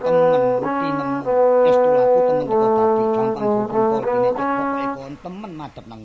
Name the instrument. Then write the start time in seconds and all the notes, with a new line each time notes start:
trombone
0.00 B3
0.64 C#4
1.23 B3
2.46 A3
3.38 G#3
3.71 A3
4.03 B3
4.37 C#4